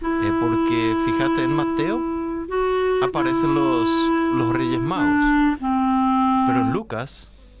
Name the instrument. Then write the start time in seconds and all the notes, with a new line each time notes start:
clarinet
0.01 E4
2.48 F#4
3.12 E4
4.94 D4
5.60 C4